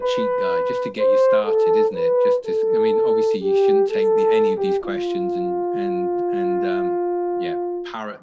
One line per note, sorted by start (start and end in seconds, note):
0.00 0.95 B4
0.97 1.44 C5
1.44 1.92 A4
1.93 2.41 B4
2.44 3.40 A4
3.40 3.88 G4
3.88 4.57 A4
4.57 4.81 G4
4.83 7.98 F4